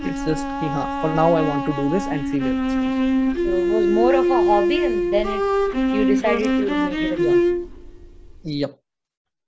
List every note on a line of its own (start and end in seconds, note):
0.00 2.38 C#4
2.39 3.34 C4
3.35 5.24 F4
5.24 5.71 G4
5.73 6.20 C4
6.24 6.41 A#3
6.41 6.65 C4
6.68 6.91 D4
6.91 7.15 D#4
7.16 7.64 F4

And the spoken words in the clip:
It's just, huh, for now, I want to do this and see where this goes. It was more of a hobby, and then it you decided to make it a job. Yep.